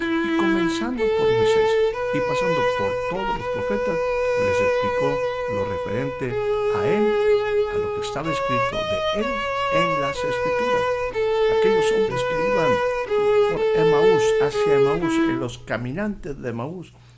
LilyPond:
\new Staff \with { instrumentName = "violin" } { \time 4/4 \tempo 4 = 124 e'2 a'2 | b'2~ b'8 ais'8 b'4~ | b'1~ | b'4 gis'2.~ |
gis'4 cis''4 dis''4 cis''4~ | cis''4 b'2 a'4~ | a'4 b'2 gis'4 | a'2 gis'4 e'4 | }